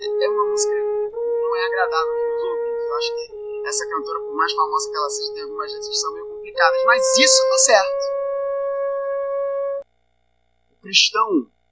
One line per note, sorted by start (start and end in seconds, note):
0.00 1.09 G#4
1.13 3.29 A#4
3.29 6.54 G#4
6.54 7.63 C5
7.63 9.81 C#5